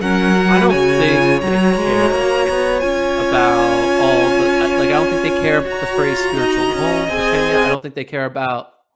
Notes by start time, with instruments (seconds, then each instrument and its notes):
0.00 cello F#3, viola C#4, violin A#4 F#5
0.35 viola F#4
0.54 violin B4
0.69 cello C#3, violin C#5 G#5
1.05 viola F4
1.41 cello F#3, viola F#4, violin A#5
1.76 cello G#3
2.11 cello A#3
2.49 cello B3
2.80 cello C#4, viola F4, violin G#5
5.64 viola F#4, cello F#4, violin A#5
6.01 cello F4
6.34 cello D#4, violin D#5
6.73 cello C#4
7.08 cello C4, viola G#4, violin G#5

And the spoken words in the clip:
I don't think they care about all the like. I don't think they care about the phrase "spiritual home" for Kenya. I don't think they care about